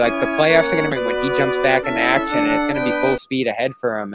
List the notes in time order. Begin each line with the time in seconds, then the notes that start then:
0.00 C#4 E4 C#5 G#5
0.47 A#3 C#4 F#5
0.92 B3 F#4 B4 D5
1.82 C#4 E4 A4 E5
2.26 D4 F#5
2.74 B3 B4 G5